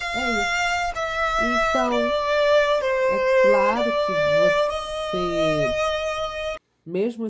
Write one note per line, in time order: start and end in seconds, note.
0.00 0.92 F5
0.95 1.88 E5
1.91 2.81 D5
2.81 3.75 C5
3.76 4.69 D5
4.69 6.57 D#5